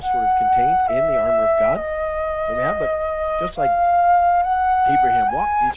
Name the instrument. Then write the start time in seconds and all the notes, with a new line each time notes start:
flute
0.00 F#5
0.88 E5
1.75 D#5
3.56 F5
4.42 F#5
5.28 G#5